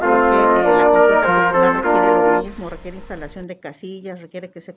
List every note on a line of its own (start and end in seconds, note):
0.00 0.62 A3
0.00 0.63 C4
0.00 0.92 F4
0.00 0.30 F5
0.34 0.62 D#5
0.62 1.25 A#3
0.62 1.08 D4
0.62 1.22 D5
0.94 1.53 A#4
1.08 1.23 D#4
1.22 1.82 F3
1.22 1.54 F4
1.22 1.82 C5
1.53 1.83 C4
1.53 1.83 A4
1.82 2.43 A#3
1.82 2.44 D4
1.82 2.44 F4
1.82 2.43 A#4